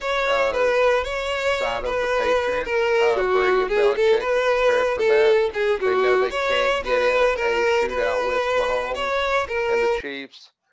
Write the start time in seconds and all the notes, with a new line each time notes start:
0.00 C#5
0.52 B4
1.04 C#5
1.84 B4
2.65 A#4
3.16 F#4
3.68 G#4
3.95 A4
4.20 B4
4.97 A4
5.53 G#4
5.80 F#4
6.30 C#5
6.84 B4
7.35 A#4
7.89 B4
8.94 C#5
9.47 A#4